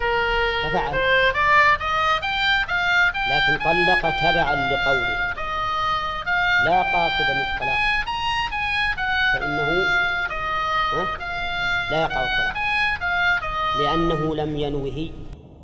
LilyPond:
\new Staff \with { instrumentName = "oboe" } { \time 4/4 \tempo 4 = 134 ais'2 c''4 d''4 | dis''4 g''4 f''4 g''4 | gis''4 g''4 f''2 | dis''2 f''4 g''4~ |
g''4 gis''4 ais''4 gis''4 | fis''4 f''2 dis''4~ | dis''4 f''2 fis''4 | gis''4 f''4 dis''2 | }